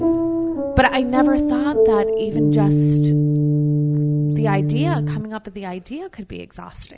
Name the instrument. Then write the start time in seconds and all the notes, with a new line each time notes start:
tuba
0.00 E4
0.55 C#4
1.13 D4
1.73 A3
2.31 D3